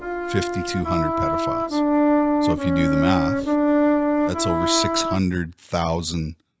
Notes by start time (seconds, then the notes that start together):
0.00 F4
0.83 E4
1.70 D4
2.56 C#4
3.44 D4
4.33 E4